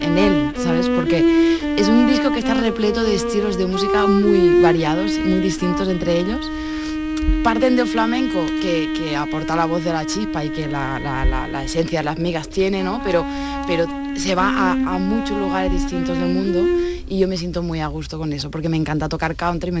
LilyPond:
\new Staff \with { instrumentName = "viola" } { \time 4/4 \tempo 4 = 113 d'4 b4 e'4 d'4~ | d'8 c'8 ais2 g'4 | f'4 dis'4. d'8 dis'4~ | dis'1~ |
dis'1~ | dis'1 | cis'2. c'4 | cis'2 c'4 f'4 | }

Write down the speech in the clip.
en él, ¿sabes? Porque es un disco que está repleto de estilos de música muy variados, muy distintos entre ellos parten del flamenco que, que aporta la voz de la chispa y que la, la- la- la esencia de las migas tiene, ¿no? Pero, pero se va a, a muchos lugares distintos del mundo y yo me siento muy a gusto con eso, porque me encanta tocar country, me